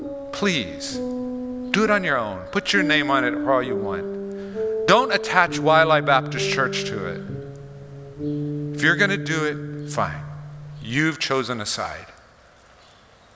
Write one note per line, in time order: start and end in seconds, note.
0.00 0.91 C#4
0.91 1.82 B3
1.82 2.72 C#4
2.72 3.63 D4
3.64 4.53 G3
4.53 5.44 A3
5.47 6.35 D3
6.35 7.26 G3
7.28 8.16 C#3
8.16 9.98 D3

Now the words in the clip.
Please, do it on your own. Put your name on it all you want. Don't attach Waialae Baptist Church to it. If you're going to do it, fine. You've chosen a side.